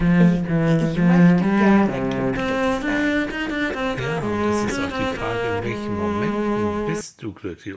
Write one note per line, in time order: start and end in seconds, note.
0.00 0.44 F3
0.48 0.95 E3
0.95 1.42 F3
1.42 1.87 G3
1.87 2.34 C3
2.36 2.81 C4
2.81 3.28 D4
3.30 3.50 D#4
3.50 3.73 D4
3.74 3.97 C4
3.98 4.21 A#3
4.21 4.68 G#3
4.70 4.91 C#4
4.91 5.14 C4
5.15 5.62 A#3
5.63 7.01 G#3